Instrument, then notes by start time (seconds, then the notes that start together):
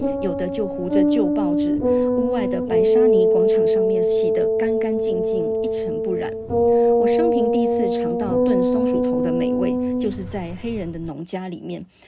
tuba
0.00 C#4
0.89 D4
1.81 B3
2.68 A3
6.49 A#3
8.28 B3